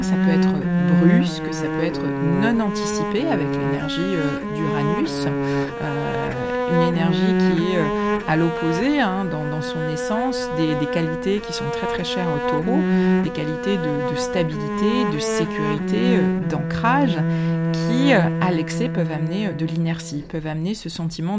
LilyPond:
\new Staff \with { instrumentName = "cello" } { \time 4/4 \tempo 4 = 95 fis4 f4 dis4 cis4 | gis4 cis4 cis'4 gis4 | cis4 ais4 b4 fis4 | gis4 ais4 b2~ |
b2 ais4 b4 | fis4 b2 gis4 | a8 gis8 fis4 e2~ | e1 | }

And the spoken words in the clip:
ça peut être brusque, ça peut être non anticipé avec l'énergie euh, d'Uranus, une énergie qui est à l'opposé hein, dans, son essence des, qualités qui sont très très chères au taureau, des qualités de stabilité, de sécurité, d'ancrage, qui, euh, à l'excès, peuvent amener euh, de l'inertie, peuvent amener ce sentiment